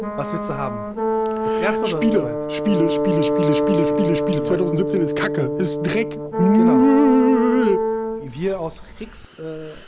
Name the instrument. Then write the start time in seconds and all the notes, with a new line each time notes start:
bassoon
0.00 G#3
0.95 A3
1.93 D3
6.31 A3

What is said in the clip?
Was willst du haben? Das erste oder Spiele, das zweite? Spiele, Spiele, Spiele, Spiele, Spiele, Spiele. Ja. 2017 ist Kacke, ist Dreck. Genau. Wie wir aus Ricks äh,